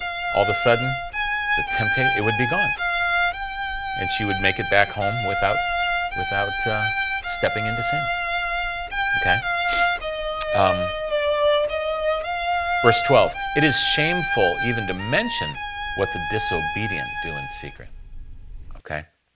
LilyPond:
\new Staff \with { instrumentName = "violin" } { \time 4/4 \tempo 4 = 108 f''2 gis''4 g''4 | gis''4 f''4 g''2~ | g''4 f''2 g''4~ | g''4 f''2. |
g''4 f''4 dis''2 | d''4 dis''4 f''2 | g''2. ais''4 | gis''1 | }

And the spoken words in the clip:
all of a sudden, the temptation, it would be gone. And she would make it back home without, without uh, stepping into sin. Okay? Um, verse 12 It is shameful even to mention what the disobedient do in secret. Okay?